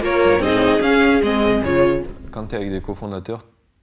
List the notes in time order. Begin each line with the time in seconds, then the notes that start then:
0.00 A#3 F4 A#4 C#5
0.39 C4 D#4 G#4 D#5
0.81 C#4 F5
1.22 G#3 C4 D#5
1.63 C#3 F4 C#5